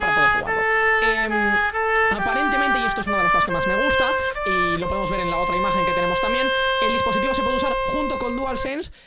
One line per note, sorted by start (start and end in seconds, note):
0.00 0.42 G#4
0.46 1.29 A4
1.29 1.73 G#4
1.73 2.16 A4
2.17 3.04 G4
3.06 3.48 D5
3.48 4.34 C5
4.34 4.77 D5
4.80 8.69 C5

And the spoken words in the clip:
para poder jugarlo. Em, Aparentemente, y esto es una de las cosas que más me gusta, y lo podemos ver en la otra imagen que tenemos también, el dispositivo se puede usar junto con DualSense